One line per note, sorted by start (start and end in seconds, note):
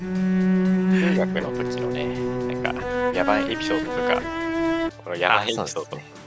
0.00 1.40 F#3
1.43 2.81 B2
2.81 3.14 B3
3.14 3.49 C#4
3.51 3.85 D#4
3.85 4.20 B3
4.22 4.89 E4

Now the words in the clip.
中学の時のね、なんか、野蛮エピソードとか、この野蛮エピソード、ね